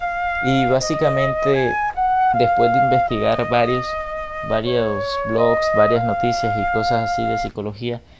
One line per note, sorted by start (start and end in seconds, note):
0.00 0.77 F5
0.79 1.53 D#5
1.53 1.91 G#5
1.94 2.33 F#5
2.33 3.08 F5
3.08 4.62 D#5
4.64 5.37 C#5
5.37 5.94 D#5
5.94 7.48 F5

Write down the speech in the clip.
Y básicamente después de investigar varios varios blogs, varias noticias y cosas así de psicología,